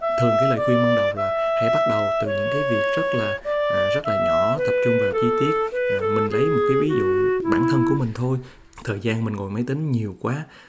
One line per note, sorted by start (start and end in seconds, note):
0.00 0.56 E5
0.56 1.13 D5
1.16 2.25 E5
2.25 3.39 C#5
3.44 4.01 D5
4.03 4.57 E5
4.57 5.12 B4
5.12 5.69 A4
5.71 6.00 B4
6.00 6.29 A4
6.29 6.86 G#4
6.86 7.41 F#4
7.41 7.98 E4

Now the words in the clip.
thường cái lời khuyên ban đầu là hãy bắt đầu từ những cái việc rất là à, rất là nhỏ, tập trung vào chi tiết. Ờ, mình lấy một cái ví dụ bản thân của mình thôi. Thời gian mình ngồi máy tính nhiều quá,